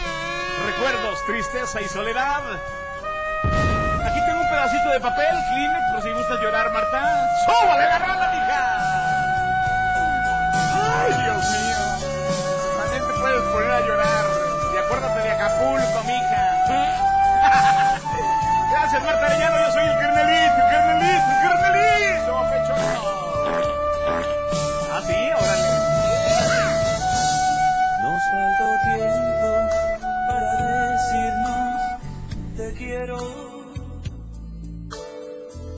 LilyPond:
\new Staff \with { instrumentName = "flute" } { \time 4/4 \tempo 4 = 60 cis''2. dis''4 | f''4 fis''4 dis''4 f''4 | fis''1 | cis''4 d''2 e''4 |
fis''4 g''4 a''4 e''4 | f''4 g''8 f''8 e''4 d''4~ | d''4 e''2 fis''4 | g''4 e''4 fis''2 | }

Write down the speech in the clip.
Recuerdos, tristeza y soledad. Aquí tengo un pedacito de papel, Kleenex, por si gustas llorar, Marta. ¡Súbale la rola, mija! ¡Ay, Dios mío! También te puedes poner a llorar. Y acuérdate de Acapulco, mija. Gracias, Marta Arellano. Yo soy el carnelito, el carnelito, el carnelito, pechoso. Ah, sí, órale. Nos faltó tiempo para decirnos te quiero.